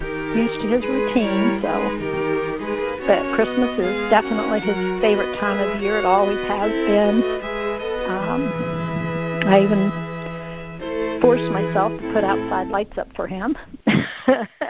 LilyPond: <<
  \new Staff \with { instrumentName = "violin" } { \time 4/4 \tempo 4 = 150 ais'2 b'4 cis''4 | b'4 ais'4. b'4 cis''8~ | cis''8 dis''4 f''4 fis''4.~ | fis''8 dis''4 e''4 fis''4 dis''8~ |
dis''8 e''4 dis''4 e''4 dis''8~ | dis''8 e''2.~ e''8~ | e''2. c''4 | b'2 a'2 | }
  \new Staff \with { instrumentName = "violin" } { \time 4/4 g'2 gis'4 ais'4 | gis'4 g'4. gis'4 fis'8~ | fis'4. gis'4 fis'4 ais'8~ | ais'8 b'2 cis''4 b'8~ |
b'8 a'4 b'2~ b'8~ | b'1~ | b'2. a'4 | gis'2 e'2 | }
  \new Staff \with { instrumentName = "viola" } { \time 4/4 dis'2. e'4 | dis'2.~ dis'8 cis'8~ | cis'8 b2 cis'4 fis'8~ | fis'4. gis'4 fis'4.~ |
fis'8 e'4 fis'4 gis'4 a'8 | fis'8 gis'2.~ gis'8~ | gis'2. e'4~ | e'2 c'2 | }
  \new Staff \with { instrumentName = "cello" } { \time 4/4 dis2 gis4 g4 | gis4 dis4. gis8 ais8 b8 | ais8 b4 gis4 ais4 fis8~ | fis8 b4 ais8 gis8 ais4 b8~ |
b8 c'4 b8 a8 gis4 b8~ | b8 e2.~ e8~ | e2. a4 | e2 a,2 | }
>>